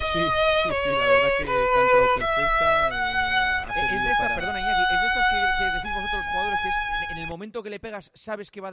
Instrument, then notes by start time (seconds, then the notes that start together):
violin
0.00 D#5
0.70 C#5
1.46 B4
2.20 E5
2.90 F#5
3.68 G#5
4.39 F#5
5.84 G#5